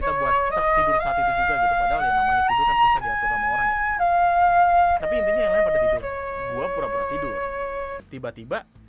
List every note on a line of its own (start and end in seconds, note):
0.00 0.50 C#5
0.50 0.99 D#5
0.99 1.98 F5
1.98 2.48 F#5
2.48 2.98 A#5
3.00 3.98 G#5
3.98 4.98 F5
4.99 5.99 D#5
6.00 8.00 C#5